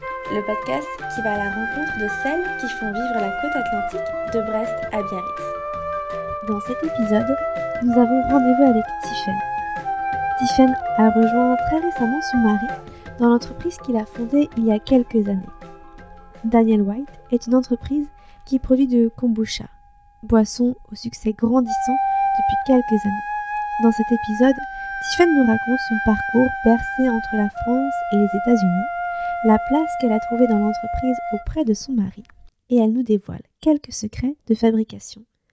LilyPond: \new Staff \with { instrumentName = "flute" } { \time 4/4 \tempo 4 = 61 c''4 g''2 f''4 | e''4 d''2 e''4 | f''4 gis''4 g''4 f''4 | g''4 gis''2.~ |
gis''1~ | gis''2 g''4 gis''4~ | gis''4 g''2. | f''1 | }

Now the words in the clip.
le podcast qui va à la rencontre de celles qui font vivre la côte atlantique de Brest à Biarritz. Dans cet épisode, nous avons rendez-vous avec Tiffen. Tiffen a rejoint très récemment son mari dans l'entreprise qu'il a fondée il y a quelques années. Daniel White est une entreprise qui produit de kombucha, boisson au succès grandissant depuis quelques années. Dans cet épisode, Tiffany nous raconte son parcours bercé entre la France et les États-Unis, la place qu'elle a trouvée dans l'entreprise auprès de son mari, et elle nous dévoile quelques secrets de fabrication.